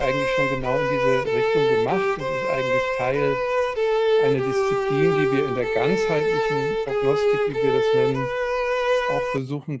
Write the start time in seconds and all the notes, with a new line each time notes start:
0.00 C5
0.64 B4
1.25 A4
1.89 G4
2.19 C5
3.14 B4
3.75 A4
4.38 G4
5.62 A4
6.88 G#4
7.53 A4
8.14 B4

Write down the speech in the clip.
eigentlich schon genau in diese Richtung gemacht. Das ist eigentlich Teil einer Disziplin, die wir in der ganzheitlichen Prognostik, wie wir das nennen, auch versuchen